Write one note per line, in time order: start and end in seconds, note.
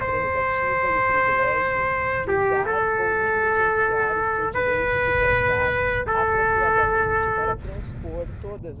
0.00 2.27 C5
2.27 2.65 G4
2.65 4.54 A4
4.54 6.06 B4
6.07 7.58 A4